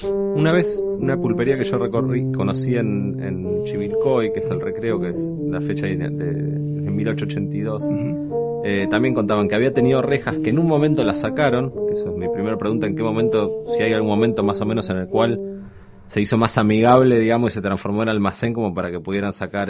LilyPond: \new Staff \with { instrumentName = "tuba" } { \time 4/4 \tempo 4 = 123 g4 gis8 g8 f4 g4 | c2. gis4 | a2 f8 e8 d4~ | d1 |
d'4 ais4 dis'4 gis4 | ais4 dis4 dis'8 d'8 c'8 ais8 | gis4 ais4 dis4 a4 | ais4 a8 g8 fis4 g4 | }